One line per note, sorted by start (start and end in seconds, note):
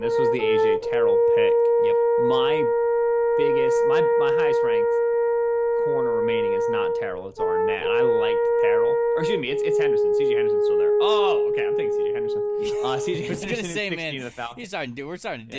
0.00 0.38 A#4
0.38 0.81 A4
0.82 7.37 A#4
7.37 7.79 A4
7.81 9.46 A#4
9.46 13.69 G#4